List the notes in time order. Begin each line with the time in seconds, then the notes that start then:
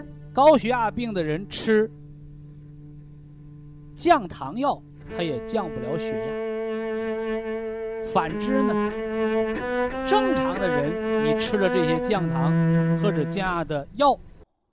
0.00 D3
5.09 A3
8.32 G#3
8.91 A3
9.59 B3
9.91 C4
10.57 B3
10.84 A3
11.47 B3
12.16 E3